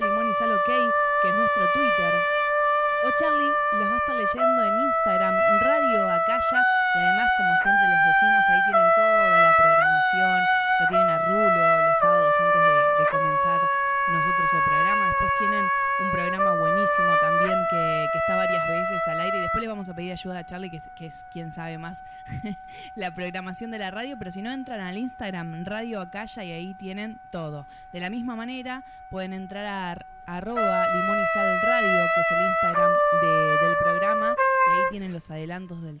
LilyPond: \new Staff \with { instrumentName = "trumpet" } { \time 4/4 \tempo 4 = 55 d''1 | e''2 fis''4 g''4 | e''4 fis''4 e''4 d''4 | cis''2. d''4 |
e''2 fis''2~ | fis''1~ | fis''1 | e''2 d''4. c''8 | }